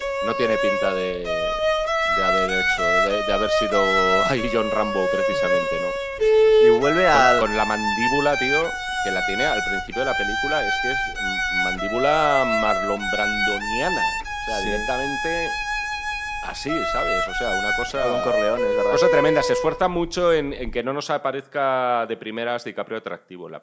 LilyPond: \new Staff \with { instrumentName = "violin" } { \time 4/4 \tempo 4 = 97 cis''2 dis''4 e''4 | fis''8 e''8 dis''4 e''4 cis''4~ | cis''2 a'4 e''4 | a''4. g''8 fis''2 |
g''2 fis''4 e''4~ | e''4 fis''4 a''4 gis''4~ | gis''2. e''4 | fis''4 dis''4 b'2 | }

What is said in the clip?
No tiene pinta de, de haber hecho, de, de haber sido ahí John Rambo, precisamente, ¿no? Y vuelve Con, al... con la mandíbula, tío, que la tiene al principio de la película, es que es mandíbula Marlon Brandoniana. O sea, Sí. directamente así, ¿sabes? O sea, una cosa. Don Corleone, es verdad. Cosa tremenda. Se esfuerza mucho en, en que no nos aparezca de primeras DiCaprio atractivo en la